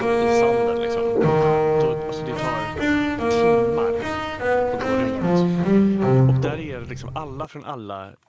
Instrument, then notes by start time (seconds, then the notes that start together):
double bass
0.00 A#3
1.23 D#3
2.36 D#4
2.79 D4
3.18 A#3
4.01 D#4
4.40 B3
4.81 C4
5.21 F3
5.63 G3
6.03 C3